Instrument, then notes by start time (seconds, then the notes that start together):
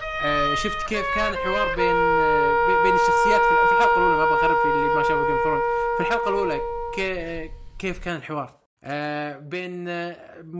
oboe
0.00 D#5
0.92 C#5
1.34 C5
1.77 A#4